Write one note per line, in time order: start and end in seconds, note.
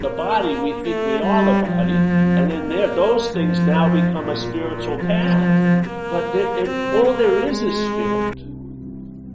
0.02 0.84 A#3
0.84 1.22 A3
1.22 1.64 G3
1.67 2.50 F3
2.52 3.34 A#3
3.34 4.15 F3
4.15 4.98 A#2
5.00 5.84 F3
5.85 6.66 A#3
6.66 7.05 C4
7.05 7.47 A#3
7.50 8.33 G#3